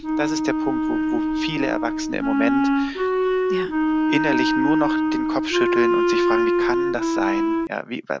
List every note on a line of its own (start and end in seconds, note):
0.00 2.18 D#4
2.18 2.91 C#4
2.94 3.67 F#4
3.67 5.50 D#4
5.50 6.95 F4
6.95 7.67 E4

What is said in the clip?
das ist der Punkt, wo, wo viele Erwachsene im Moment ja innerlich nur noch den Kopf schütteln und sich fragen, wie kann das sein? Ja, wie,